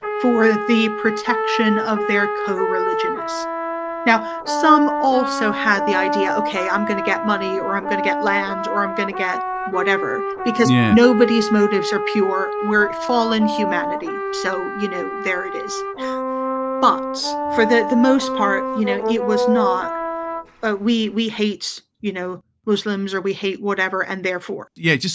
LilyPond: \new Staff \with { instrumentName = "trombone" } { \time 4/4 \tempo 4 = 94 gis'2 a'4 gis'4 | a'4 e'2 d'4 | cis'4 d'4~ d'16 e'4.~ e'16~ | e'16 d'4 e'4 fis'4 g'8.~ |
g'16 fis'4 gis'2~ gis'8. | e'4 d'4 g'2~ | g'4 c'2 d'4~ | d'8 c'4 b16 a16 b4 e'4 | }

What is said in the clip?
for the protection of their co religionists. Now, some also had the idea okay, I'm going to get money, or I'm going to get land, or I'm going to get whatever, because Yeah. nobody's motives are pure. We're fallen humanity. So, you know, there it is. But for the, the most part, you know, it was not, uh, we, we hate, you know, Muslims or we hate whatever, and therefore Yeah, just